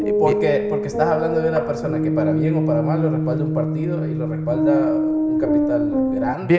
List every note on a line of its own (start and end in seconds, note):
0.00 0.91 G#3
0.93 1.82 A#3
1.82 4.51 D#3
4.51 5.42 D#4
5.45 5.90 D4
5.91 6.33 C4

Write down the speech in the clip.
eh, Porque, porque estás hablando de una persona que para bien o para mal lo respalda un partido y lo respalda un capital grande.